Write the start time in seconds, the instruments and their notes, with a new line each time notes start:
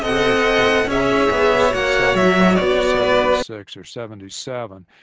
0.00 cello C4, viola A4, violin D#5 F#5
0.85 cello C#4, viola G#4, violin C#5 E5
1.30 cello B3
1.70 cello A#3, viola F#4, violin F#5
2.15 cello F#3, violin E5
2.55 cello B3, violin D5
3.00 violin B4